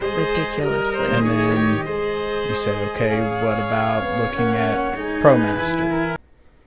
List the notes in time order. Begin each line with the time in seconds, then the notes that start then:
0.00 G#3 G#4 C5 D#5
0.61 G3 A#4
0.93 C5
1.20 D#3 G#4 C#5
1.56 G4
1.84 G#3 G#4 C5
3.08 C#4 C#5 F5
4.01 B3
4.31 A#3 C#4 F#5
4.95 G#3 D#4 G#5
5.24 B4
5.56 E3 E4
5.90 A#4